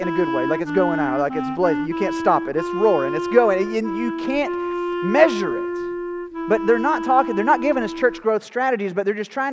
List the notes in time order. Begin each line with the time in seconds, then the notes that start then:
0.00 E4
0.63 D4
1.26 C4
1.59 D4
1.87 E4
2.54 F4
3.79 E4
4.42 F4
6.31 E4